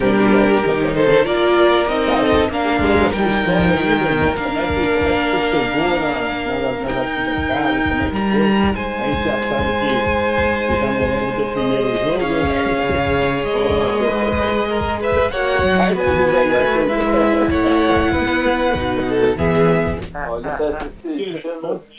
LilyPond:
<<
  \new Staff \with { instrumentName = "violin" } { \time 4/4 \tempo 4 = 96 ais'4. c''8 d''4 dis''4 | f''4 g''2 f''4~ | f''2. g''4~ | g''4 ais''4 gis''2~ |
gis''2~ gis''8 dis''4 f''8~ | f''4. dis''2~ dis''8 | e''8 fis''4 gis''4. e''4 | fis''2. e''4 | }
  \new Staff \with { instrumentName = "violin" } { \time 4/4 g'4. a'8 ais'4. a'8 | ais'1~ | ais'1~ | ais'2 c''2~ |
c''2.~ c''8 cis''8~ | cis''2~ cis''8 b'4 ais'8 | b'8 cis''4 b'2~ b'8 | cis''4 b'4. a'8 gis'4 | }
  \new Staff \with { instrumentName = "viola" } { \time 4/4 d'4 dis'4 f'4 dis'4 | d'4 dis'2 d'4~ | d'2. dis'4~ | dis'1~ |
dis'2~ dis'8 gis'4.~ | gis'1~ | gis'8 fis'2~ fis'8 e'4~ | e'2 dis'4 b4 | }
  \new Staff \with { instrumentName = "cello" } { \time 4/4 g4 dis4 ais4 c'4 | ais8 gis8 g8 f8 dis4 ais4~ | ais2. dis'4~ | dis'4 g4 gis2~ |
gis2.~ gis8 cis'8~ | cis'8 cis4 gis2~ gis8~ | gis8 ais8 fis8 b4 a8 gis4 | a4 b4 b,4 e4 | }
>>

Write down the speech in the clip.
aí, obrigado por estar com a gente. Cara, conta um pouco aí da sua história aí, meu irmão. Como é que, como é que você chegou na, na- nas arquibancadas? Como é que foi? A gente já sabe que você já não lembra o teu primeiro jogo. Porra, mano. aí- Ai, mas o velhote aí. Olha, tá se sentindo.